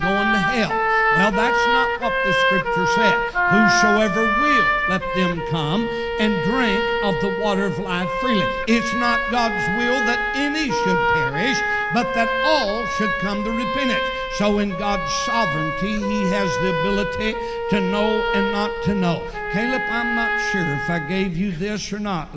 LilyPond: \new Staff \with { instrumentName = "oboe" } { \time 4/4 \tempo 4 = 90 g'4 a'4 ais'4 c''4 | ais'4 f'4 d''4. c''8 | ais'1 | c''4 cis''4 gis'2 |
ais'4 gis'4 c''4 cis''4 | c''2 cis''2 | b'2 ais'2~ | ais'4 gis'2. | }